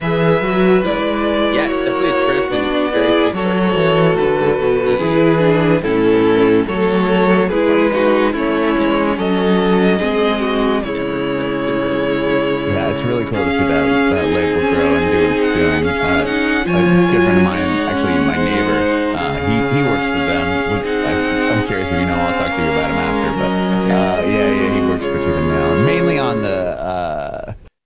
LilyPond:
<<
  \new Staff \with { instrumentName = "violin" } { \time 4/4 \tempo 4 = 72 e''4 d''4 cis''4 d''4 | cis''4 b'2 a'4 | cis''4 b'4 cis''4 dis''4~ | dis''4 cis''2. |
f''4 gis''4. fis''8 f''8 fis''8 | gis''4 fis''2 f''4~ | f''4 fis''4 f''2 | dis''2 cis''2 | }
  \new Staff \with { instrumentName = "violin" } { \time 4/4 b'2 fis'4. gis'8 | a'2 gis'4 e'4 | a'4 gis'8 fis'8 e'4 a'4 | gis'8 fis'8 e'2. |
gis'1 | cis''2 c''4 gis'4~ | gis'2. ais'4~ | ais'4 gis'8 fis'8 f'2 | }
  \new Staff \with { instrumentName = "viola" } { \time 4/4 gis'8 fis'8 e'2 d'8 e'8 | fis'2 e'8 d'8 cis'4 | a4 e'8 dis'8 cis'2 | c'4 gis2. |
cis'4 dis'8 cis'8 dis'4 cis'8 dis'8 | f'4 dis'8 cis'8 dis'4 cis'4~ | cis'4 dis'4 cis'2~ | cis'4 c'4 gis2 | }
  \new Staff \with { instrumentName = "cello" } { \time 4/4 e8 fis8 gis4 ais4 b4 | fis8 e8 d8 b,8 e4 a,4 | fis4 gis4 a8 gis8 fis4 | gis4 cis2. |
cis'4 c'2 cis'4 | f8 fis8 gis2 cis4 | cis'4 c'4 cis'8 c'8 ais8 gis8 | fis4 gis4 cis2 | }
>>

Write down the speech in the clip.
integrally so yeah it's definitely a trip and it's very full circle and it's really cool to see them sort of growing and moving on and how we're a part of that with sort of their n- new um, endeavors so it's been really really cool Yeah, it's really cool to see that that label grow and do what it's doing. Uh, a good friend of mine and actually my neighbor, uh, he he works for them. We, I, I'm curious if you know. I'll talk to you about him after. But okay uh, yeah, yeah, he works for Tooth and Nail and mainly on the uh,